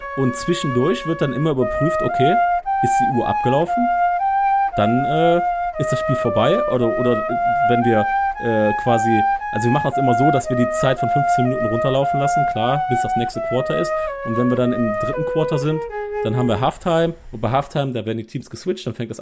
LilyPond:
\new Staff \with { instrumentName = "flute" } { \time 4/4 \tempo 4 = 115 cis''2. dis''4 | f''4 g''4 gis''4 f''4 | g''4 f''2 dis''4 | d''4 dis''4 f''4 g''4 |
gis''4 g''4 gis''4 f''4 | dis''4 f''4 dis''4 f''4 | fis''4. e''8 dis''4 cis''4 | dis''4 b'4 ais'8 gis'4. | }